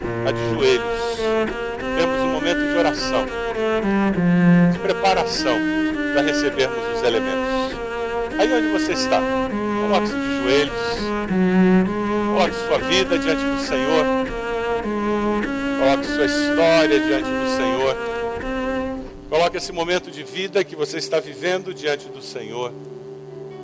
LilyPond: \new Staff \with { instrumentName = "cello" } { \time 4/4 \tempo 4 = 101 ais,4 ais4 a8 ais8 c'4 | d'4 c'8 ais8 a8 g8 f4 | ais4 dis'4 d'4 ais4 | c'4 ais4 dis'4 c'4 |
gis4 cis'4 ais8 gis8 fis4 | gis4 ais8 c'8 cis'4 c'4 | ais4 gis4 cis'4 d'4 | dis'4 c'4 ais4 c'4 | }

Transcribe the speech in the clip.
a de joelhos. Temos um momento de oração, de preparação para recebermos os elementos. Aí onde você está, coloque-se de joelhos, coloque sua vida diante do Senhor, coloque sua história diante do Senhor, coloque esse momento de vida que você está vivendo diante do Senhor.